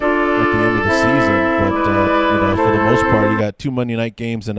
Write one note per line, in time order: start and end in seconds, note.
0.00 0.85 D4
0.00 0.85 F4
0.00 1.70 A4
0.00 0.85 D5
0.85 1.72 C4
0.85 3.41 E4
0.85 1.69 E5
1.69 2.55 G#3
1.69 2.56 B4
1.69 2.55 D5
2.55 2.98 A3
2.55 3.41 A4
2.55 3.41 C5
2.99 3.41 C4